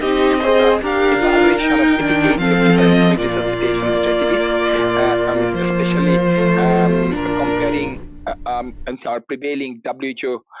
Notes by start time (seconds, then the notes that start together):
0.00 C4 D#4 G4 D#5
0.40 G#4 C5
0.81 D4 G4 A#4 F5
1.19 F4
1.58 D#4 G5
1.98 D#3 D4
2.37 F3 C4 A4 F5
2.77 D#5
3.16 A#2 A#3 F4 D5
3.94 A#3
4.76 A#2
5.53 F3 C5
6.36 A3
7.10 A#2 D4 A#4